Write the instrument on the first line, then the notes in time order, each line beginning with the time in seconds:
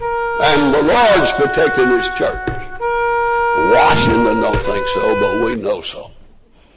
oboe
0.00 A#4
0.95 F#4
2.79 A#4
4.63 B4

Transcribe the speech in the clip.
And the Lord's protecting his church. Washington don't think so, but we know so.